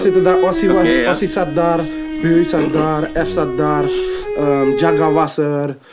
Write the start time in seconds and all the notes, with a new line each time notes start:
0.00 F#4
0.52 E4
1.07 D#4
3.18 F#4
4.22 G#4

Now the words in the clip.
zitten daar. Ossie, was, Oké, ja. Ossie zat daar, Beu zat daar, F zat daar, ehm Jaga was er,